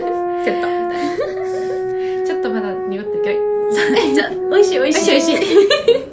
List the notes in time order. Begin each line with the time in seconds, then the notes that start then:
0.00 F4
1.22 F#4
3.02 G#4
4.27 F#4
4.85 E4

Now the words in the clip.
セット。みたいちょっとまだ濁ってるけなじゃあ美味しい美ど。味しい美味しい。